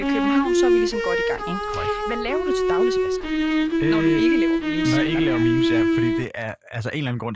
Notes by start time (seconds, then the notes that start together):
0.00 C#4
0.44 F4
0.91 A#4
1.38 G#4
2.28 F#4
3.23 D#4
3.69 E4
4.61 D#4
5.08 E4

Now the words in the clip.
i København, så er vi ligesom godt i gang. Ikke? korrekt. Hvad laver du til daglig, Sebastian? Når du ikke laver memes? Øh, Når jeg ikke laver memes, ja, fordi det er, altså en eller anden grund,